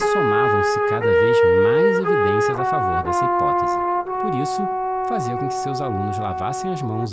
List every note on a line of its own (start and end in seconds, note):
0.00 1.01 G#4
1.01 2.02 A#4
2.04 2.55 G#4
2.57 3.05 F#4
3.05 4.05 F4
4.05 7.09 F#4